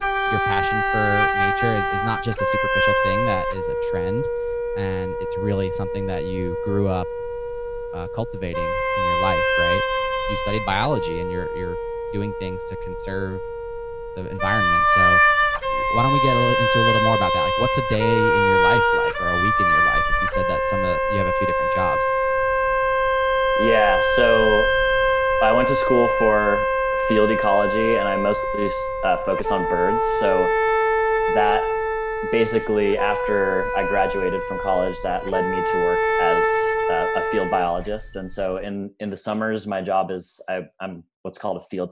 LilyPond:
\new Staff \with { instrumentName = "oboe" } { \time 4/4 \tempo 4 = 51 g'2 c''4 ais'4~ | ais'2.~ ais'16 c''8.~ | c''4~ c''16 ais'2~ ais'8.~ | ais'16 d''4 c''2 ais'8.~ |
ais'16 d''4 c''2~ c''8.~ | c''1~ | c''4 a'2. | b'2 a'2 | }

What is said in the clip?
your passion for nature is is not just a superficial thing that is a trend and it's really something that you grew up uh cultivating in your life right? You studied biology and you're you're doing things to conserve the environment so why don't we get a little, into a little more about that? Like what's a day in your life like or a week in your life if you said that some of you have a few different jobs? Yeah so i went to school for field ecology and I mostly uh, focused on birds. So that basically after I graduated from college that led me to work as uh, a field biologist. And so in in the summers my job is I I'm what's called a field